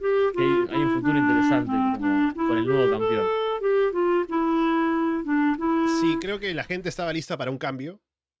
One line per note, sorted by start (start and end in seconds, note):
0.00 0.33 G4
0.33 0.66 F4
0.70 1.00 E4
1.00 1.64 D4
1.64 1.97 C4
1.99 2.32 D4
2.35 2.64 E4
2.64 2.96 G4
2.96 3.60 A4
3.60 3.92 G4
3.92 4.25 F4
4.28 5.24 E4
5.24 5.56 D4
5.57 6.22 E4